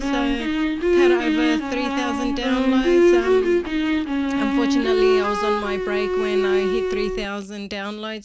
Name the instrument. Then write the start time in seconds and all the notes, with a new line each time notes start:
viola
0.00 C#4
0.39 D#4
0.81 F4
1.19 D#4
1.59 C#4
2.41 C4
2.84 F4
3.22 F#4
3.43 F4
3.65 D#4
4.06 C#4
4.83 F#4
5.23 G#4
5.63 F#4